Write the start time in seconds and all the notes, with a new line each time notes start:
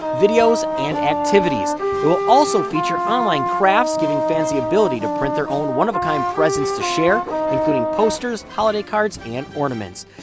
0.00 D#4
0.92 D4
1.79 G4
2.73 F4
3.64 D#4
4.98 D4
5.43 D#4
5.92 F4
6.34 G4
6.79 F4
7.29 D#4